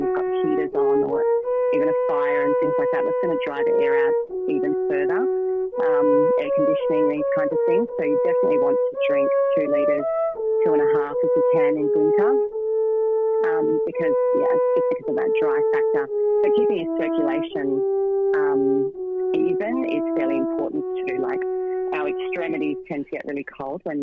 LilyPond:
\new Staff \with { instrumentName = "horn" } { \time 4/4 \tempo 4 = 84 fis'4 gis'8 ais'8 b'2~ | b'4 ais'4 fis'2 | b'4 cis''8 b'8 cis''8 ais'8 b'4~ | b'8 cis''4 d''8 e''8 a'4 b'8~ |
b'8 gis'4 a'2 b'8~ | b'4 a'4. gis'4 e'8~ | e'8 g'2 fis'4 e'8~ | e'4 fis'2. | }